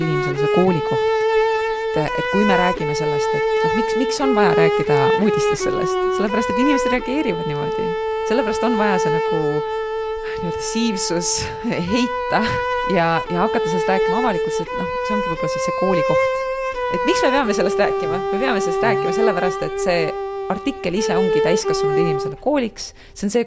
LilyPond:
\new Staff \with { instrumentName = "violin" } { \time 4/4 \tempo 4 = 86 fis'8 gis'8 a'2 b'4 | a'2 gis'4 a'8 gis'8 | fis'4 b'4 a'2~ | a'1~ |
a'4 b'2 a'4~ | a'4 b'4 c''2 | b'4 g'2.~ | g'2 a'4 g'4 | }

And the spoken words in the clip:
inimesele see koolikoht. et, et kui me räägime sellest, et noh, miks, miks on vaja rääkida uudistes sellest, sellepärast et inimesed reageerivad niimoodi. sellepärast on vaja see nagu nii-öelda siivsus heita ja, ja hakata sellest rääkima avalikult, sest noh, see ongi võib-olla siis see koolikoht. et miks me peame sellest rääkima, me peame sellest rääkima sellepärast, et see artikkel ise ongi täiskasvanud inimesele kooliks, see on see